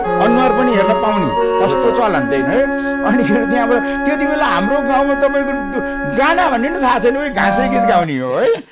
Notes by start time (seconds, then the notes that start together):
0.00 F3 G#4 C#5 G#5
0.69 F#3 A#5
1.02 G#3
1.34 A#3 F#4
1.70 C4
2.03 C#4 F4 G#5
7.34 G3 A#3 G5
7.72 F5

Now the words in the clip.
अनुहार पनि हेर्न पाउने। कस्तो चलन त्यही। है। अनिखेरि त्यहाँबाट त्यति बेला हाम्रो गाउँमा तपाईँको गाना भन्ने नि थाहा छैन घाँसे गीत गाउने हो है।